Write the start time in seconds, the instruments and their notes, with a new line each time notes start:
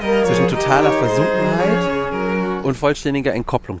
0.00 cello G3, trombone A#3, violin A#4 D#5
0.23 cello F3, violin G#4 C#5
0.52 cello D#3, trombone D#4, violin G4 D#5
0.81 violin C#5
1.03 cello G#3, violin G#4 C5
1.32 cello F#3
1.58 cello F3, trombone C#4, violin C#5
1.86 cello C#3
2.11 cello F#3, violin A#4
2.38 violin F#4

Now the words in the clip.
zwischen totaler Versunkenheit und vollständiger Entkopplung